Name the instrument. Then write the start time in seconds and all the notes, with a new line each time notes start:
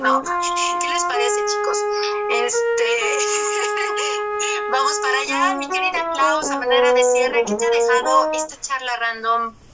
trombone
0.00 C4
0.24 F4
1.13 G#4
2.51 A#4
3.00 G#4
5.27 C#4
5.69 F#4
5.96 E4
6.19 D#4
6.44 C#4
6.62 B3
7.32 A#3
7.47 G#3
7.56 A#3
8.03 D#4